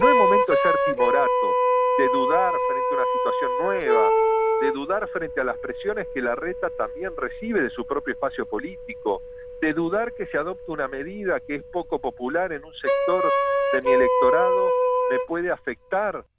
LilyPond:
\new Staff \with { instrumentName = "saxophone" } { \time 4/4 \tempo 4 = 126 b'4 cis''4 b'2~ | b'1 | a'2 b'2~ | b'1~ |
b'1~ | b'1~ | b'2. cis''4~ | cis''4 b'2. | }